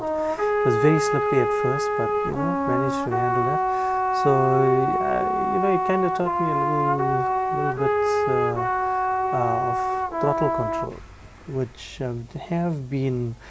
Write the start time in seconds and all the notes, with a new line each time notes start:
0.00 D#4
0.38 G#4
2.34 C#4
3.10 F#4
6.24 F4
6.98 F#4
7.76 G#4
8.55 F#4
10.11 E4